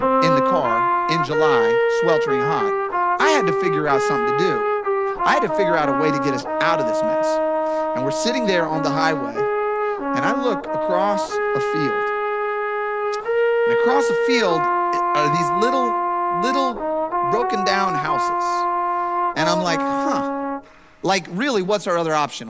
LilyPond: \new Staff \with { instrumentName = "trombone" } { \time 4/4 \tempo 4 = 93 c'4 f'4 ais'4. gis'8 | g'8 f'8 g'4 gis'4. g'8 | f'8 dis'8 cis'4 dis'2~ | dis'4. cis'4 gis'4 cis'8~ |
cis'8 dis'4 gis'2~ gis'8~ | gis'8 ais'2 f'4.~ | f'2 dis'8 f'8 fis'4 | f'2 dis'8 cis'4. | }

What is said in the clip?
in the car in July, sweltering hot, I had to figure out something to do. I had to figure out a way to get us out of this mess. And we're sitting there on the highway, and I look across a field. And across a field are these little, little broken down houses. And I'm like, huh, like, really, what's our other option?